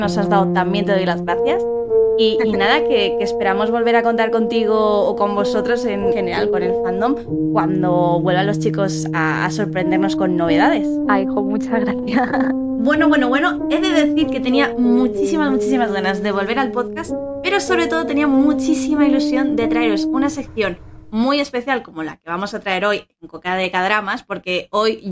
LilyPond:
\new Staff \with { instrumentName = "tuba" } { \time 4/4 \tempo 4 = 95 f2 ais4 a4 | ais1~ | ais8 b4 ais8 gis8 ais4 dis8~ | dis2.~ dis8 dis'8~ |
dis'8 d'4 c'4 b4 c'8~ | c'8 d'4 dis'8 d'8 c'8 ais8 gis8 | g8 gis2~ gis8 cis'4 | ais4 c'4 d'4 dis'4 | }